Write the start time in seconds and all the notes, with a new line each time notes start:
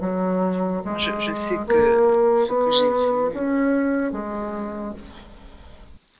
0.00 F#3
0.84 G#3
1.67 A#3
2.47 B3
3.34 C#4
4.12 G#3